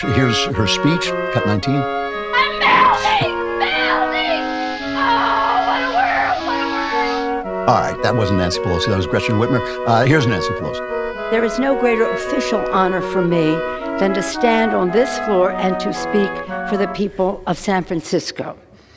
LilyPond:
<<
  \new Staff \with { instrumentName = "flute" } { \time 4/4 \tempo 4 = 113 f''4 cis''4 dis''4 f''4 | dis''2 cis''4 dis''4 | fis''4 e''2. | gis''4 fis''4 e''4 dis''4 |
cis''4 dis''2 cis''4 | dis''4 e''4 fis''8 e''8 dis''4 | cis''4 dis''4 e''4 fis''4 | e''4 dis''4 cis''2 | }
  \new Staff \with { instrumentName = "oboe" } { \time 4/4 cis''4 ais'4 c''4 cis''4~ | cis''4 c''4 ais'8 gis'8 fis'4 | gis'1 | cis''2 ais'4 b'4 |
cis''4 b'2 cis''4 | b'2 cis''4. b'8~ | b'8 ais'8 b'4 ais'8 gis'8 fis'4 | gis'4 dis'4 gis'4 fis'8 e'8 | }
  \new Staff \with { instrumentName = "clarinet" } { \time 4/4 gis'4 fis'2 gis'4~ | gis'2 f'4 dis'4~ | dis'4 cis'2. | e'4 cis'4 fis'2~ |
fis'1~ | fis'4 gis'4 fis'2~ | fis'2 e'4 dis'8 ais8 | b2. ais4 | }
  \new Staff \with { instrumentName = "bassoon" } { \time 4/4 cis4 fis4 f8 dis8 cis4 | gis2 ais4 b4 | c'4 cis'2 cis4 | cis'4 ais4 fis4 b4 |
ais4 b2 ais4 | b8 ais8 gis4 ais4 b4 | fis4 b4 cis'4 dis'4 | gis4 fis4 e4 fis4 | }
>>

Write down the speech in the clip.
Here's her speech, cut 19. I'm melting! melting! Oh, what a world! What a world! All right, that wasn't Nancy Pelosi. That was Gretchen Whitmer. Uh, here's Nancy Pelosi. There is no greater official honor for me than to stand on this floor and to speak for the people of San Francisco.